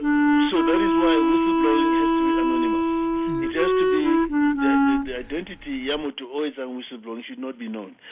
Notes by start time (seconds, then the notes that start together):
0.00 D4
0.53 E4
3.54 F#4
4.01 E4
4.28 D4
4.53 C#4